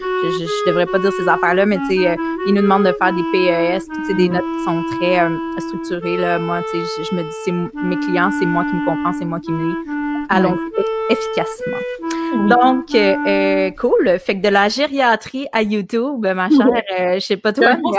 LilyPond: \new Staff \with { instrumentName = "clarinet" } { \time 4/4 \tempo 4 = 140 fis'4 gis'4 fis'2 | cis'8 dis'8 e'8 fis'8 gis'4 e'4~ | e'4 dis'4 e'2~ | e'2 a'2~ |
a'2 d'2~ | d'2 e'4 d'4 | e'4 a'2 b'4 | e'2 d'2 | }